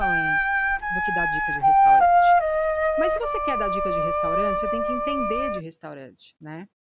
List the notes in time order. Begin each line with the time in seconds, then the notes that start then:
0.00 G5
0.80 G#5
1.61 G5
2.00 F5
2.40 D#5
3.21 D5